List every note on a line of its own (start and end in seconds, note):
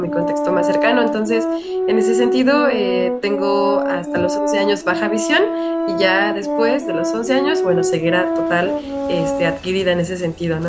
0.00 1.20 D4
1.21 1.61 E4
1.61 2.41 F#4
2.43 3.22 B3
3.22 4.01 C#4
4.01 4.80 D4
4.80 6.40 E4
6.40 6.80 D4
6.80 7.20 E4
7.22 7.99 F#4
7.99 8.59 E4
8.64 8.80 D4
8.80 9.60 C#4